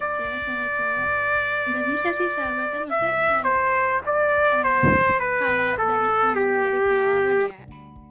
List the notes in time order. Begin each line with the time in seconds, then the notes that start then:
0.00 D5
2.89 E5
3.43 C5
4.05 D5
4.63 C5
5.19 B4
5.77 A4
6.35 G4